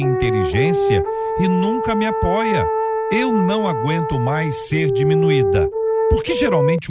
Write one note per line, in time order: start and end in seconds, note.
0.00 0.52 F#4
0.52 1.04 G4
1.04 4.70 A4
4.70 5.72 G4
5.72 6.24 A4
6.26 6.78 B4